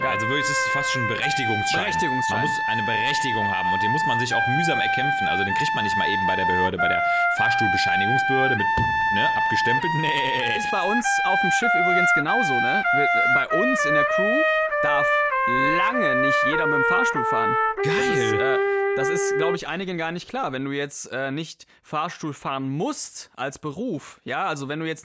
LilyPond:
\new Staff \with { instrumentName = "trumpet" } { \time 4/4 \tempo 4 = 98 c''2 g''4 a''4~ | a''2. g''4~ | g''4 a''2 f''4 | g''2 a''2 |
ais''4 gis''4 g''4 f''4 | g''4 f''4 dis''8 d''8 dis''4 | d''4 c''4 d''4 ais'4 | a'4 g'2. | }